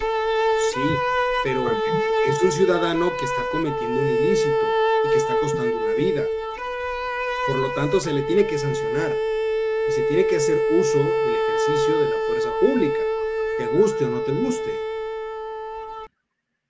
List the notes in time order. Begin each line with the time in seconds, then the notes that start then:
0.00 A4
0.73 B4
1.45 A4
2.93 B4
3.64 A4
6.57 B4
8.04 A4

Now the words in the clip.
Sí, pero pues es un ciudadano que está cometiendo un ilícito y que está costando una vida. Por lo tanto, se le tiene que sancionar y se tiene que hacer uso del ejercicio de la fuerza pública, te guste o no te guste.